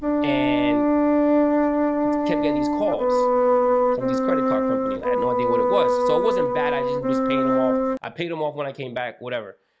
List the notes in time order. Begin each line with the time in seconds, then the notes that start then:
0.00 D4
2.97 B3
3.98 C4
5.02 B3
7.01 C4